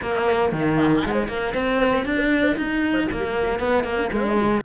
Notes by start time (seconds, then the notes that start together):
0.01 A#3
0.52 D#3
1.05 G#3
1.28 A#3
1.54 C4
2.05 D4
2.56 D#4
3.11 A#3
3.59 B3
3.83 A#3
4.12 G#3